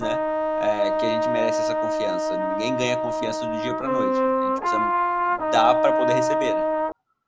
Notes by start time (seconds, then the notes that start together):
0.00 D#4
3.84 C4
4.62 F4
5.39 D#4